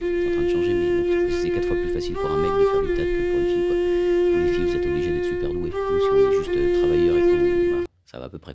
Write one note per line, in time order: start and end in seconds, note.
0.01 2.14 F4
2.14 2.85 G4
2.85 5.71 F4
5.71 6.43 G4
6.46 7.86 F4